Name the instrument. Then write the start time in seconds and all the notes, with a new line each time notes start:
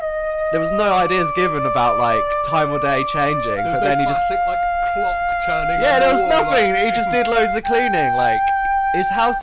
flute
0.00 D#5
0.88 D5
3.56 F5
7.62 G5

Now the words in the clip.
There was no ideas given about like time or day changing, but no then he just like clock turning. yeah, on there the was wall, nothing. like- he just did loads of cleaning. Like his house